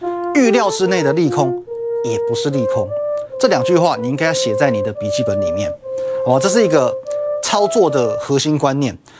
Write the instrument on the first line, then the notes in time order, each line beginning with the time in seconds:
horn
0.01 F4
0.42 G4
0.64 A4
0.81 A#4
1.23 F4
1.67 A#4
2.50 C5
2.87 D5
3.30 C5
3.92 B4
4.15 C5
4.94 D5
5.82 C5
7.05 D5
7.47 E5
7.87 D5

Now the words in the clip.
预料之内的利空也不是利空，这两句话你应该写在你的笔记本里面，好吧？这是一个操作的核心观念。